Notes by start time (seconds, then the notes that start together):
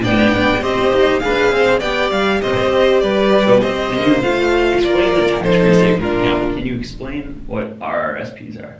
0.00 B3 D4 D5 G5
0.61 C4 G4 C5 D#5
0.92 D#4
1.19 D4 G#4 B4 F5
1.51 C4 C5
1.79 B3 G4 D5 G5
2.11 G3 F5
2.41 C4 C5 D#5
3.00 G3 B4 D5
3.60 C4 C5 D#5
3.93 A#3
4.21 A3 F4 F5
4.83 A#3 A#4 D5
5.40 F3 D#4 A4 C5
5.99 A#2 D4 F4 A#4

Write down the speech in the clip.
Is thing? it even fifty thousand at No. that point? Right. So then you've explained the tax-free savings account, but can you explain what RRSPs are?